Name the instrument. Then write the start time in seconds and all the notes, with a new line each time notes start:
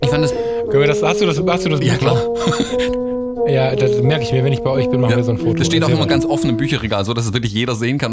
tuba
0.02 B3
0.34 A#3
0.66 G#3
1.37 F#3
2.01 A#3
2.70 B3
3.36 A#3
3.71 G#3
4.04 A#3
4.74 B3
5.38 E3
6.05 E4